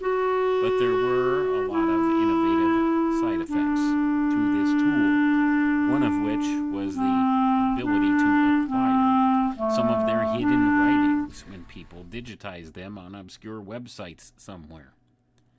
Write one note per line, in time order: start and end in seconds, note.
0.00 1.70 F#4
1.70 3.44 E4
3.48 6.94 D4
6.94 7.81 C4
7.82 8.66 D4
8.66 9.53 C4
9.55 10.39 A3
10.39 11.26 D4